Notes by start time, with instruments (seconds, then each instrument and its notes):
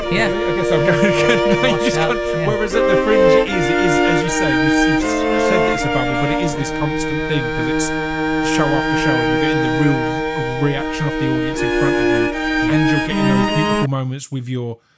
0.00 cello A#3, viola F4, violin A#4 D5
2.69 cello C4, viola D#4, violin G4 C5
3.09 violin A4
3.46 cello D4, viola F4, violin A#4 F5
4.23 cello D#4, viola D#4, violin G5
5.00 cello A3, violin C5 F5
5.76 cello A#3, viola D4, violin A#4
6.55 cello D#3, viola D#4, violin G5
10.79 cello D#4
11.55 cello D4, viola F4, violin G#5
12.31 viola D#4, cello D#4, violin G5
12.72 violin G#5
13.09 cello G3, violin D#5 A#5
13.49 cello G#3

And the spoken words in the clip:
Yeah. probably. I guess I'll Yeah. go. Or- go- or you just up, can't- yeah. Whereas at the fringe, it is. It is as you say. You, you've said that it's a bubble, but it is this constant thing because it's show after show, and you're getting the real reaction off the audience in front of you, Yeah. and you're getting those beautiful moments with your